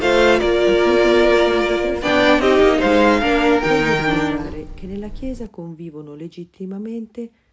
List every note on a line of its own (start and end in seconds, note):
0.00 0.40 A3
0.00 2.02 F4
0.00 0.38 C5
0.00 0.39 F5
0.38 2.01 A#3
0.38 1.99 A#4
0.38 2.00 D5
2.01 2.39 B3
2.01 2.42 D4
2.01 2.41 D5
2.01 2.40 G5
2.39 2.59 C4
2.39 3.21 D#4
2.39 2.78 G4
2.39 2.80 D#5
2.59 2.80 A#3
2.78 3.22 G#3
2.78 3.19 C5
2.78 3.60 F5
3.21 3.62 A#3
3.21 3.62 D4
3.21 4.42 A#4
3.60 4.45 D#3
3.60 4.02 D#4
3.60 4.40 G5
4.06 4.46 D4